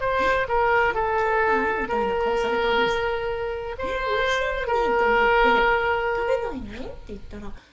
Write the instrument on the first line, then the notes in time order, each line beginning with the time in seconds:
oboe
0.00 C5
0.48 A#4
0.94 A4
1.88 A#4
3.78 C5
4.67 A#4